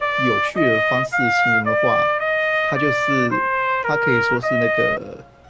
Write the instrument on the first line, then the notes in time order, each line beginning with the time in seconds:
trumpet
0.00 D5
0.54 D#5
1.11 F5
1.65 D5
2.19 D#5
2.74 D5
3.30 C5
3.84 A#4
4.42 D#5